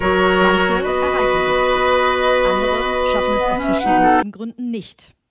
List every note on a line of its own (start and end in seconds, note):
0.00 0.84 F#3
0.00 3.38 F#4
0.00 0.83 A#4
0.00 0.84 C#5
0.83 3.80 B3
0.83 4.00 B4
0.83 3.59 D#5
3.38 3.58 B3
3.58 3.79 C#4
3.58 3.79 E5
3.79 4.23 B2
3.79 4.23 D#4
3.79 4.21 F#5
4.02 4.23 A4